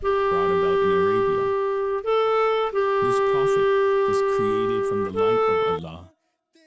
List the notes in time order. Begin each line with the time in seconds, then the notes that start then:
0.02 G4
2.03 A4
2.72 G4
5.13 A4